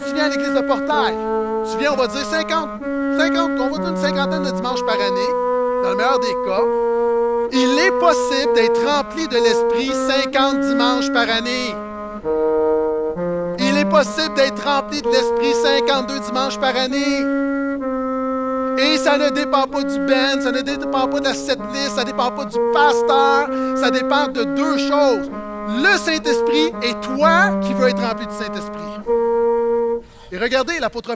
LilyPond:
\new Staff \with { instrumentName = "bassoon" } { \time 4/4 \tempo 4 = 64 cis'4 a4 gis4 cis'4 | fis4 b2 ais4 | b4 ais8 gis8 ais8 c'8 cis'4 | gis4 dis4 f8 g8 gis4 |
ais4 gis4 cis'4 c'4~ | c'4 cis'4 cis4 gis4 | ais4 c'4 cis'4 gis4 | ais8 gis8 g4 gis4 ais4 | }